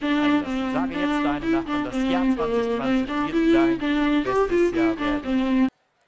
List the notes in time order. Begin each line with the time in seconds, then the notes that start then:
0.01 D4
0.43 C4
0.93 D4
1.42 E4
1.66 D4
1.90 C4
2.36 A#3
2.81 C4
3.08 D4
3.32 E4
3.80 D4
4.25 G4
4.49 F4
4.73 E4
4.98 D4
5.24 C4